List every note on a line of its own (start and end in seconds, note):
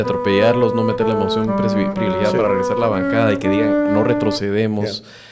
0.02 0.98 B3
0.98 1.45 A3
1.45 1.94 G3
1.94 2.43 F#3
2.44 2.89 B3
2.89 3.38 C#4
3.42 4.39 D4